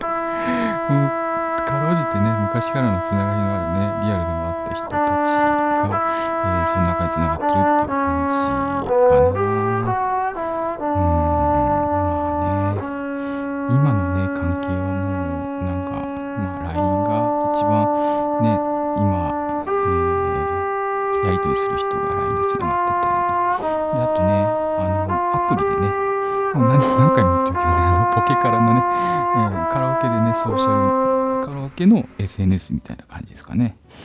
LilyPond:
\new Staff \with { instrumentName = "trombone" } { \time 4/4 \tempo 4 = 61 e'1~ | e'4 d'4 e'4. d'8 | cis'4 b8 g'8 fis'8 e'8 d'4~ | d'4 cis'2.~ |
cis'4 d'2. | g'2. f'4 | dis'4. f'8 g'4 c'4 | f'2 e'4 c'4 | }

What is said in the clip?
もう、かろうじてね、昔からのつながりのあるね、リアルでもあった人たちが、えー、その中につながってるっていう感じかな。うん、まあね、今のね、関係はもう、なんか、まあ、LINE が一番 ね、今、えー、やり取りする人が LINE でつながってたり、で、あとね、あの、アプリでね、もう何回も言ってるけどね、あのポケカラのね、えー、カラオケでね、ソーシャル カラオケの SNS みたいな感じですかね。